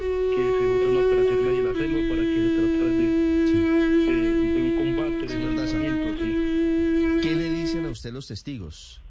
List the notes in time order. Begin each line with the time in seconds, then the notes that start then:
0.00 F#4
1.74 E4
5.28 D#4
6.18 E4